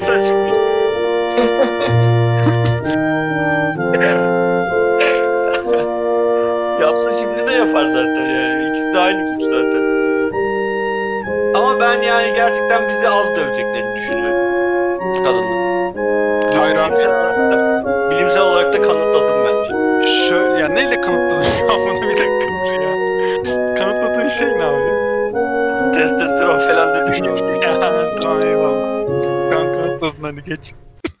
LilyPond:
<<
  \new Staff \with { instrumentName = "clarinet" } { \time 4/4 \tempo 4 = 64 d''2. g''4 | f''2 d''2 | g''2 ais'4 ais''4 | gis''1 |
ais''4 gis''4 fis''4 f''4 | dis''4 fis''4 gis''4 ais''4~ | ais''4 gis''2 fis''4 | f''4 dis''2 cis''4 | }
  \new Staff \with { instrumentName = "horn" } { \time 4/4 ais'1 | a'4 c''4 ais'2~ | ais'2 g'4 ais'4 | c''2. cis''4~ |
cis''4 c''4 cis''8 dis''8 cis''4 | b'4 ais'8 c''8 cis''4. b'8 | cis''8 ais'8 dis''4 b'4 ais'4 | gis'4 ais'4 gis'2 | }
  \new Staff \with { instrumentName = "horn" } { \time 4/4 g'4 f'2 dis'8 d'8 | c'4 f'2. | dis'1~ | dis'2. f'4 |
fis'8 f'8 dis'4 ais'4 gis'4~ | gis'4 fis'4 f'4 fis'4~ | fis'2 gis'4 cis'4~ | cis'4. c'16 ais16 c'4 f'4 | }
  \new Staff \with { instrumentName = "tuba" } { \time 4/4 g8 a8 ais4 ais,4 dis4 | f4 a4 ais2 | dis'2. g4 | gis2. cis'4 |
fis4 gis4 ais8 c'8 cis'4 | gis4 dis'4 cis'8 b8 ais8 gis8 | fis4 b4 ais8 gis8 ais8 c'8 | cis'4 fis4 gis4 cis4 | }
>>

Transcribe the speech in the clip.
saçma. Yapsa şimdi de yapar zaten yani. İkisi de aynı güç zaten. Ama ben yani gerçekten bizi az döveceklerini düşünüyorum. Kadınlar. Bu Hayır abi bilimsel ya. olarak da, bilimsel olarak da kanıtladım bence. Şöyle ya neyle kanıtladın şu an bunu bir dakika dur ya. Kanıtladığın şey ne abi? Testosteron falan dedim ya. Ya tamam eyvallah. Sen kanıtladın hadi geç.